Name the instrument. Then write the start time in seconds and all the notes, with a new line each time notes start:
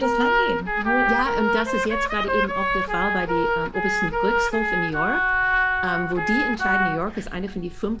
oboe
0.00 A#4
0.66 G#4
0.84 G4
1.25 A#4
1.65 C5
1.89 C#5
2.09 D#5
2.27 C5
2.47 C#5
2.88 G#4
3.27 A#4
3.73 G#4
4.12 A#4
4.51 G#4
4.92 F#4
6.16 G#4
6.59 F#4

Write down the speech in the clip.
das langgehen? Wo? Ja, und das ist jetzt gerade eben auch der Fall bei dem ähm, obersten Gerichtshof in New York. Ähm, wo die entscheiden, New York ist eine von den fünf